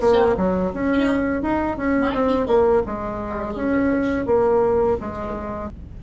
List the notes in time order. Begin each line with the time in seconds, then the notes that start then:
0.00 A#3
0.37 F#3
0.73 C#4
1.42 D#4
1.77 C#4
2.13 C4
2.47 A#3
2.86 G#3
3.55 C#4
4.26 A#3
5.00 G#3